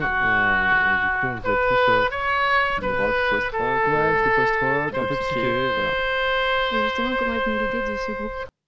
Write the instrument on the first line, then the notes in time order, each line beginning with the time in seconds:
oboe
0.00 F#4
1.43 B4
2.10 C#5
2.81 B4
3.52 A4
4.93 C5